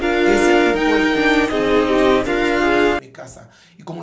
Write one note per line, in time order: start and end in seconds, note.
0.00 0.74 D4
0.00 0.74 F4
0.00 1.50 A#4
0.00 0.75 F5
0.74 1.11 D#4
0.74 1.49 D#4
0.74 1.48 G5
1.15 1.50 D4
1.48 2.24 C4
1.48 2.25 D#4
1.48 1.88 G#4
1.48 2.23 D#5
1.88 2.25 G4
2.24 2.99 D4
2.24 2.99 F4
2.24 2.60 A#4
2.24 2.99 F5
2.60 2.98 G#4